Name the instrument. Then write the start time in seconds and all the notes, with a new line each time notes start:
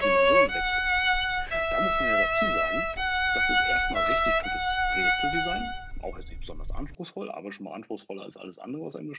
violin
0.00 C#5
0.48 F#5
1.50 E5
2.96 F#5
3.94 E5
4.43 F#5